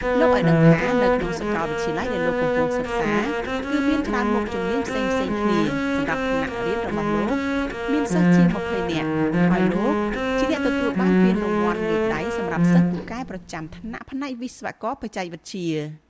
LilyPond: \new Staff \with { instrumentName = "cello" } { \time 4/4 \tempo 4 = 148 b4 e4 b4 ais8 gis8 | ais4 b2 ais8 gis8 | ais8 c'8 cis'4 gis4 ais4 | c'4 gis4 cis'4 c'4 |
ais4 gis4 cis'4 ais4 | f4 ais4 dis4 f8 fis8 | gis4 c'4 cis'4 fis4 | gis4 a4 ais4 f4 | }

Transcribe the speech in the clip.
លោកឲ្យដឹងថានៅក្នុងសាកលវិទ្យាល័យដែលលោកកំពុងសិក្សាគឺមានច្រើនមុខជំនាញផ្សេងផ្សេងគ្នាសម្រាប់ឋានៈរៀនរបស់លោក មានសិស្សជាង20នាក់ ហើយលោកជាអ្នកទទួលបានពានរង្វាន់មេដាយសម្រាប់សិស្សពូកែប្រចាំថ្នាក់ផ្នែកវិស្វករបច្ចេកវិទ្យា